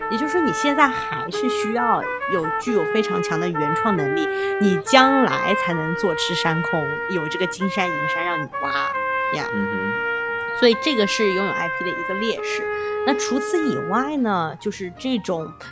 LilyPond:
\new Staff \with { instrumentName = "trumpet" } { \time 4/4 \tempo 4 = 136 a'2. gis'4 | a'8 b'8 cis''8 a'8 gis'2 | a'4 g'2 a'4 | c''4 ais'2.~ |
ais'4~ ais'16 c''2 cis''8.~ | cis''16 c''4 ais'2~ ais'8.~ | ais'16 c''2.~ c''8. | gis'1 | }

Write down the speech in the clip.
也就是说，你现在还是需要有具有非常强的原创能力，你将来才能坐吃山空，有这个金山银山让你挖呀。嗯哼。所以这个是拥有 IP 的一个劣势。那除此以外呢，就是这种